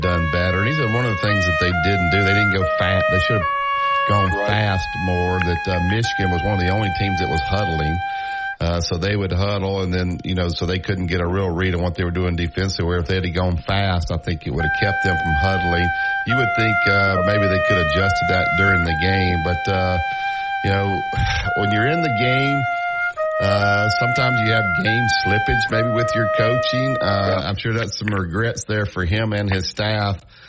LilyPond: \new Staff \with { instrumentName = "trumpet" } { \time 4/4 \tempo 4 = 70 cis''4. dis''8 f''4 dis''4 | cis''4 gis''2 g''4~ | g''2 f''2~ | f''1~ |
f''4 g''2 f''4 | dis''4 f''4 g''2~ | g''4 f''2 dis''8 f''8~ | f''4 g''4 dis''2 | }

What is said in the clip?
done better. And he said one of the things that they didn't do, they didn't go fast. They should have gone right. fast more. That uh, Michigan was one of the only teams that was huddling. Uh, so they would huddle and then, you know, so they couldn't get a real read on what they were doing defensively. Where if they had gone fast, I think it would have kept them from huddling. You would think, uh, maybe they could have adjusted that during the game. But, uh, you know, when you're in the game, uh, sometimes you have game slippage maybe with your coaching. Uh, yeah. I'm sure that's some regrets there for him and his staff.